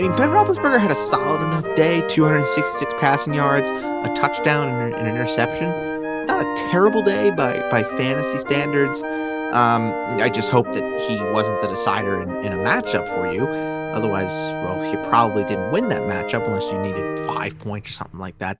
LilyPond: <<
  \new Staff \with { instrumentName = "trumpet" } { \time 4/4 \tempo 4 = 110 gis'4 c''4 d''4 dis''4 | f''4 d''4 dis''4 f''4~ | f''4 g''2 gis''8 ais''8~ | ais''8 gis''4 g''4 dis''4 f''8~ |
f''8 g''4 f''2 dis''8~ | dis''4. d''4 dis''4 f''8~ | f''8 g''2.~ g''8~ | g''4 f''4. dis''4. | }
  \new Staff \with { instrumentName = "horn" } { \time 4/4 dis'4 gis'2 ais'4 | c''4 ais'4 a'8 g'8 f'4 | ais'1~ | ais'8 dis''4 d''4 c''4 ais'8~ |
ais'2~ ais'8 gis'4 g'8~ | g'8 c''4 ais'8 gis'8 g'4 c''8 | ais'1 | c''2 ais'2 | }
  \new Staff \with { instrumentName = "trombone" } { \time 4/4 c'4 dis'4 f'4 ais4 | f'2 dis'4 d'4~ | d'4 dis'2~ dis'8 f'8~ | f'8 dis'4 g'2 f'8~ |
f'8 dis'4 d'2 dis'8~ | dis'8 f'2 dis'4. | d'8 dis'2.~ dis'8~ | dis'2 d'4 g'4 | }
  \new Staff \with { instrumentName = "tuba" } { \time 4/4 gis,4 gis4 g8 f8 g4 | a4 ais4 c'4 d'4 | ais4 dis'4 dis8 dis'4 d'8~ | d'8 c'4 b4 c'4 d'8~ |
d'8 dis'4 ais4 g4 c'8 | ais8 a4 ais8 b8 c'8 ais8 gis8 | ais8 dis2~ dis8 dis'8 d'8 | c'8 ais8 gis4 ais4 dis4 | }
>>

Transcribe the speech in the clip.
mean, Ben Roethlisberger had a solid enough day 266 passing yards, a touchdown, and an interception. Not a terrible day by, by fantasy standards. Um, I just hope that he wasn't the decider in, in a matchup for you. Otherwise, well, he probably didn't win that matchup unless you needed five points or something like that.